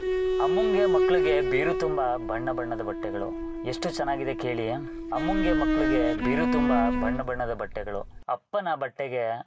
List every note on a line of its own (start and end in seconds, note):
0.00 2.04 F#4
2.04 5.14 E4
5.14 6.18 D#4
6.19 7.23 B3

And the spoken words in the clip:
ಅಮ್ಮಂಗೆ ಮಕ್ಕಳಿಗೆ ಬೀರು ತುಂಬ ಬಣ್ಣ ಬಣ್ಣದ ಬಟ್ಟೆಗಳು. ಎಷ್ಟು ಚೆನ್ನಾಗಿದೆ ಕೇಳಿ. ಅಮ್ಮಂಗೆ ಮಕ್ಕಳಿಗೆ ಬೀರು ತುಂಬ ಬಣ್ಣ ಬಣ್ಣದ ಬಟ್ಟೆಗಳು. ಅಪ್ಪನ ಬಟ್ಟೆಗೆ